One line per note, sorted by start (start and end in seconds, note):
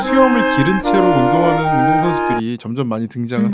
0.00 0.79 C4
0.00 0.82 D#4
0.00 0.84 C5
0.00 0.81 G#5
0.82 1.61 D4
0.82 1.61 F4
0.82 2.39 A#4
0.82 1.62 F5
1.61 2.39 D#4
1.61 2.01 D#4
1.61 2.01 G5
2.01 2.39 F4
2.01 2.39 G#5